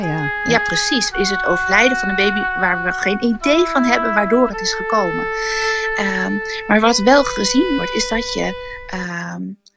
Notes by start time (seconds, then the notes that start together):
0.00 G#4
1.11 F#4
3.41 E4
4.52 A4
6.82 B4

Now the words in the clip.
ja. ja, precies. Is het overlijden van een baby waar we geen idee van hebben waardoor het is gekomen. Um, maar wat wel gezien wordt, is dat je um,